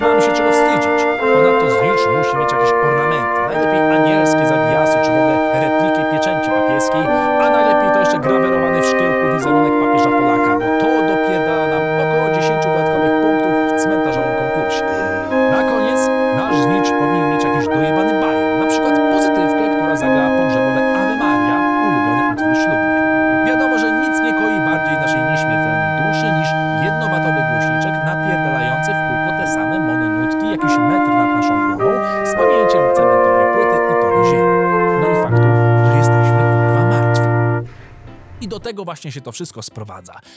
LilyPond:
<<
  \new Staff \with { instrumentName = "trumpet" } { \time 4/4 \tempo 4 = 51 f''2 d''4 g''4~ | g''2. dis''4 | f''4 g''2.~ | g''4 gis''2 g''4~ |
g''4 gis''2 g''4~ | g''1~ | g''2 f''4 dis''4 | d''4 c''4 ais'2 | }
  \new Staff \with { instrumentName = "horn" } { \time 4/4 ais'4 c''4 ais'2~ | ais'4. c''8 d''4 c''4 | ais'1~ | ais'4 c''4 ais'2~ |
ais'4 c''4 ais'2~ | ais'1~ | ais'2.~ ais'8 c''8~ | c''8 ais'4 a'8 f'2 | }
  \new Staff \with { instrumentName = "trombone" } { \time 4/4 d'4 c'8 f'4. dis'4~ | dis'2 d'4 g'4 | f'4 dis'2.~ | dis'2 f'4 dis'4~ |
dis'2 f'4 dis'4~ | dis'1~ | dis'2 f'4 g'8 f'8~ | f'4.~ f'16 dis'16 d'2 | }
  \new Staff \with { instrumentName = "tuba" } { \time 4/4 ais4 a4 ais4 dis4 | dis'2 b4 c'4 | d'4 dis'4 dis4 dis'4 | cis'4 c'4 d'4 dis'4 |
d'4 c'4 d'4 dis'4~ | dis'4 dis2.~ | dis4 dis'4 d'4 g8 a8 | ais4 f4 ais,2 | }
>>